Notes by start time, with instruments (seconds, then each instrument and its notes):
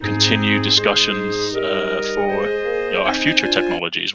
0.00 tuba G#2, viola C4, clarinet D#4, trumpet G#4
0.75 tuba G#3, viola D#4, clarinet G#4, trumpet C5
1.50 tuba G3, clarinet A#4, trumpet D#5
2.27 tuba G#3, viola G#4, clarinet C5
2.64 tuba A#3
3.03 tuba C4, viola D#4, trumpet G#5
3.42 tuba D4, viola F4